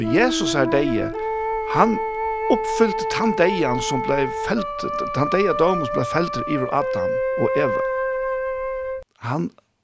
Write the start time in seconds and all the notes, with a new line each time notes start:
0.00 E4
1.13 A4
4.54 D5
6.78 C5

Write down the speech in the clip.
Jesus er deg, han uppfyllt han dejan som ble felt, han deja dom som ble felt i Adam og Eva. Han